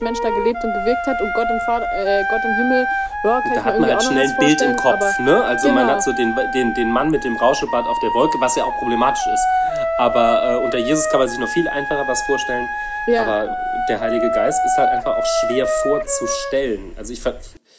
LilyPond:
\new Staff \with { instrumentName = "flute" } { \time 4/4 \tempo 4 = 116 ais'4 f''2. | g''2 gis''4 g''4~ | g''1~ | g''4.~ g''16 gis''4 ais''4~ ais''16~ |
ais''8. gis''4 fis''4 e''4~ e''16~ | e''8. dis''4 gis''2~ gis''16~ | gis''2 fis''4 e''4 | fis''4 e''4 dis''4 cis''4 | }